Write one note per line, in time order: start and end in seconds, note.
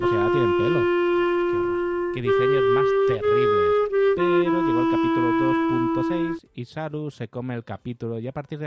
0.00 2.19 F4
2.24 3.18 G4
3.18 3.88 G#4
3.89 4.16 G4
4.16 4.43 F4
4.43 6.37 E4